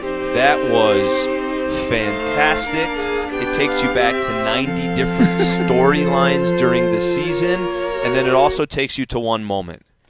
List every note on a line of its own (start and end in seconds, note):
0.00 1.98 C4
0.00 2.65 D#4
0.00 1.96 G4
0.00 1.99 C5
1.96 2.63 A3
1.96 2.62 C5
1.96 3.31 F5
2.63 3.29 A#3
2.63 3.98 D4
2.63 2.96 A#4
2.96 3.29 G#4
3.29 3.96 B3
3.29 4.61 G4
3.29 3.65 G5
3.66 3.96 F5
3.96 4.63 C4
3.96 5.93 C4
3.96 4.62 E5
4.64 7.27 F3
4.64 7.27 A4
4.64 5.96 F5
5.93 7.91 F4
5.93 7.24 C5
7.24 8.58 A#3
7.24 8.58 A#4
7.24 8.56 C#5
7.93 8.58 F#4